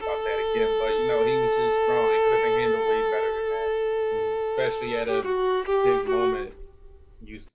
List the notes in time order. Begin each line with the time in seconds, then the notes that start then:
0.00 A4
5.06 G4
5.25 F#4
5.65 G4
6.06 F#4